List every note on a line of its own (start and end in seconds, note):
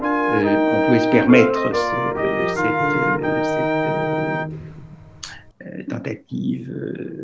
0.00 0.42 D4
0.00 0.42 F4
0.00 1.29 A#4
0.00 0.44 G#5
0.42 1.27 D#4
0.42 1.28 D#4
0.42 1.29 G5
1.27 1.70 A3
1.27 1.73 C4
1.27 1.69 C5
1.27 1.50 F5
1.54 1.71 D#5
1.69 2.14 A#3
1.69 2.15 F4
1.69 4.48 A#4
1.69 2.14 D5
2.15 2.37 G3
2.15 2.56 G4
2.15 2.55 D#5
2.37 2.54 F3
2.54 2.75 D#3
2.54 3.20 F4
2.54 3.20 F5
2.79 3.22 D3
3.21 4.51 D#3
3.21 4.50 D#4
3.21 4.50 G5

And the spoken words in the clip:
euh, on pouvait se permettre cette, cette euh, tentative